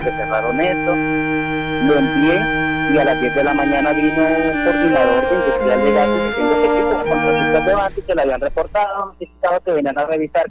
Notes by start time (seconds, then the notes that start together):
0.00 D#3 D#4 A#4 G5
3.45 D#4
4.53 D4
4.87 C4 C5
5.23 A#3
5.59 G#3 F5
6.32 A#3 D4 A#4
7.05 D#3 A#3 G5